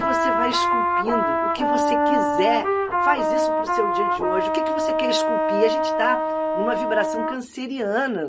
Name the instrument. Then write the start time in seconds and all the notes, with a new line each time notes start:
trombone
0.00 E4
0.52 F4
1.08 E4
1.59 D4
2.63 G4
2.91 F4
3.17 D#4
3.67 F4
4.22 D#4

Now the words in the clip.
você vai esculpindo o que você quiser. Faz isso para o seu dia de hoje. O que, que você quer esculpir? A gente está numa vibração canceriana